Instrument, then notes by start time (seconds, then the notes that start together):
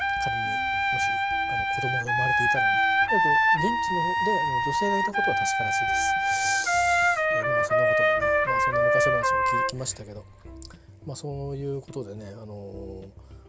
trumpet
0.00 G5
2.06 G#5
2.56 G5
3.08 A5
3.57 A#5
5.13 G5
6.65 F5
7.16 D#5
7.42 D5
7.69 D#5
8.20 D5
8.46 C5
8.72 D5
9.22 C5